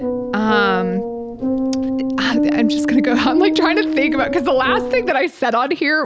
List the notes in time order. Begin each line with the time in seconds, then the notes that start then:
0.00 B3
0.47 A#3
1.41 C4
2.31 D4
3.24 D#4
4.17 C#4
4.65 B3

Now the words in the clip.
um, I'm just gonna go. I'm like trying to think about because the last thing that I said on here